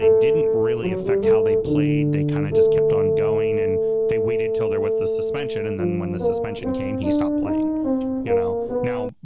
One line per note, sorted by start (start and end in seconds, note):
0.00 0.81 A3
0.83 1.03 F#3
1.06 1.22 G3
1.22 1.63 A3
1.66 2.49 D3
2.50 5.77 A3
5.77 6.19 F3
6.20 6.61 A#3
6.63 7.03 C4
7.03 7.44 D4
7.46 7.84 D#4
7.84 8.25 C4
8.26 8.68 A#3
8.69 9.09 B3